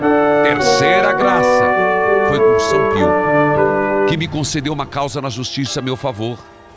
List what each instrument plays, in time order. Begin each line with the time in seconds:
0.00 tuba D4, trombone A4, horn D5, trumpet F#5
0.57 tuba A#3, trombone F#4, horn C#5
1.15 tuba B3, horn B4, trumpet D5
1.75 tuba F#3, horn A4
2.05 tuba G3
2.34 tuba A3, trombone E4, trumpet C#5
2.69 tuba G3
2.98 tuba F#3, trombone D4, trumpet D5
3.25 tuba D3
3.55 tuba G3, trumpet B4
3.85 horn G4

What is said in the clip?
Terceira graça foi com São Pio, que me concedeu uma causa na justiça a meu favor.